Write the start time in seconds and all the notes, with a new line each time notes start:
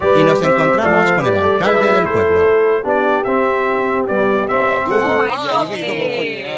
0.00 G3 G4 B4 D5
0.42 C4 C5 E5
0.82 F3 A4 D5 F5
1.04 C5
1.19 G3 G4 B4 D5
1.41 A4
1.62 G#3 E4 B4 E5
2.04 A3 A4 C5
2.82 B3 D4 G4 D5
3.24 C4 E5
4.07 G3 B3 D5
4.48 C4 E5
4.90 A3 A4 F#5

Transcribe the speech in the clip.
y nos encontramos con el alcalde del pueblo.